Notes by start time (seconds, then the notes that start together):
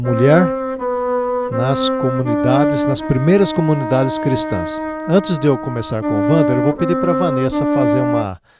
0.04 C4
0.78 B3
1.50 C4
2.24 D4
2.97 D#4
6.00 D4
6.77 C4
7.50 D4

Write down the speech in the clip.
mulher nas comunidades, nas primeiras comunidades cristãs. Antes de eu começar com o Wander, eu vou pedir para a Vanessa fazer uma